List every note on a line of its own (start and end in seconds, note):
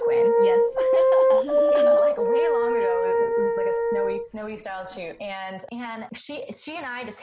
0.00 0.71 A#4
0.74 1.46 C5
1.46 2.17 D5
2.17 4.31 A#4